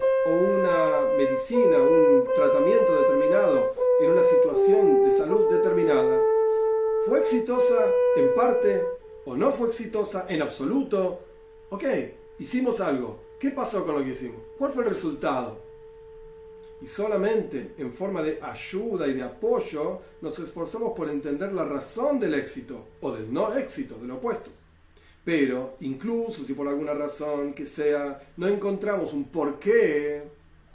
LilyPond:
\new Staff \with { instrumentName = "horn" } { \time 4/4 \tempo 4 = 80 c''2 b'4 c''4~ | c''4 b'4 g'4 a'4~ | a'2 b'2 | a'1~ |
a'1~ | a'1~ | a'1~ | a'1 | }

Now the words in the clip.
o una medicina, un tratamiento determinado en una situación de salud determinada, ¿Fue exitosa en parte o no fue exitosa en absoluto? Ok, hicimos algo. ¿Qué pasó con lo que hicimos? ¿Cuál fue el resultado? Y solamente en forma de ayuda y de apoyo nos esforzamos por entender la razón del éxito o del no éxito, del opuesto. Pero incluso si por alguna razón que sea no encontramos un porqué